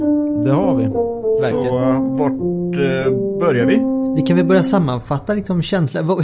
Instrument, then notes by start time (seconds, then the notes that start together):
tuba
0.00 D4
0.61 C4
0.94 A#3
1.21 A3
1.51 B3
1.78 C4
2.39 F3
2.99 G3
3.59 C4